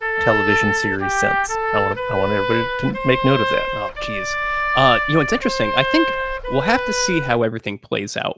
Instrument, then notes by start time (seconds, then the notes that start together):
oboe
0.00 A4
0.99 G4
1.48 A4
1.95 B4
2.93 C5
3.95 D5
5.41 C5
6.43 B4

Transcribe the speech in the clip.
television series since. I want to I want everybody to make note of that. Oh, geez. Uh, you know, it's interesting. I think we'll have to see how everything plays out.